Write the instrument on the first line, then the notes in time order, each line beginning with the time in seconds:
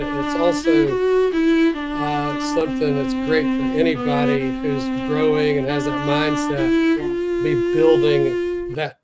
viola
0.00 D4
0.64 E4
0.88 F#4
1.32 E4
1.74 D4
2.63 C4
3.95 B3
4.39 C4
5.68 D4
6.57 E4
6.99 F4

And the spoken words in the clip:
it's also uh, something that's great for anybody who's growing and has that mindset. Yeah. Be building that